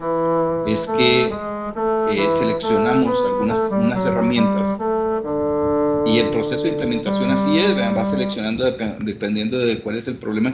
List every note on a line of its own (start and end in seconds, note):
0.00 0.86 E3
0.86 1.29 A3
1.29 1.72 G#3
1.75 2.15 A3
2.15 2.59 E3
2.62 3.04 A3
3.04 3.47 B3
3.47 3.69 A3
3.69 3.91 G3
3.93 4.34 F#3
4.34 4.78 G3
4.78 5.21 A3
5.22 7.04 D3
7.04 8.35 G3